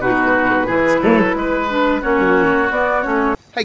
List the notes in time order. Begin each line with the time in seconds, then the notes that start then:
0.00 B2 D#4 F#4 B4
0.66 E3 E4 G#4
1.01 F#3 A4
1.34 G#3 B4
1.68 D4
2.01 A#3 C#4 F#4 C#5
2.70 B3 D5
3.01 A3 C#4 C#5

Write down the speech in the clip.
with and, yeah, all that stuff. Mm. Mm. Hey,